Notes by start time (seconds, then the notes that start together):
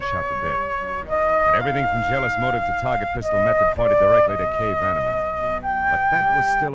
0.00 C#5
1.08 D#5
1.59 F5
3.21 D#5
3.77 D5
4.27 D#5
5.62 G5